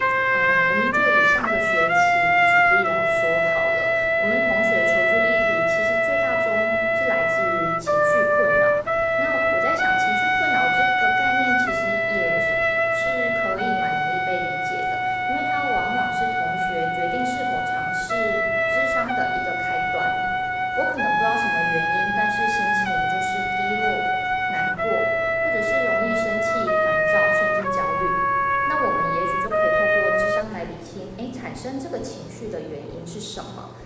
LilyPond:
\new Staff \with { instrumentName = "trumpet" } { \time 4/4 \tempo 4 = 63 c''4 d''8 e''8 f''4 e''4~ | e''1~ | e''16 d''4 e''4 fis''4.~ fis''16~ | fis''16 e''2 fis''4.~ fis''16~ |
fis''2. e''4 | fis''2 gis''2 | fis''2 e''2 | dis''4 cis''2 dis''4 | }